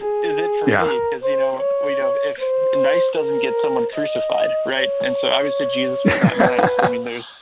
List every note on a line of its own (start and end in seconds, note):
0.00 0.78 G#4
0.78 1.17 A#4
1.21 1.56 C5
1.56 2.35 C#5
2.38 3.13 C5
3.13 3.92 A#4
3.93 4.72 D#5
4.74 6.29 C#5
6.29 7.08 B4